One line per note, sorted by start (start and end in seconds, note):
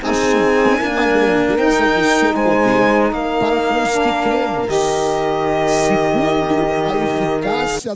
0.00 0.79 C4
0.00 0.78 D#4
0.00 0.77 G#4
0.00 1.57 G#5
0.77 1.58 A#3
0.77 1.58 D4
0.77 2.33 A#4
1.57 3.89 D#4
1.57 2.35 D#4
1.57 2.35 G5
2.35 3.12 G#3
2.35 3.13 C5
2.35 3.13 G#5
3.12 4.68 A#3
3.12 7.79 A#4
3.12 4.69 F5
3.89 4.67 D4
4.67 7.79 D#3
4.67 7.39 G4
4.67 7.42 D#5
7.41 7.79 G#4
7.41 7.79 F5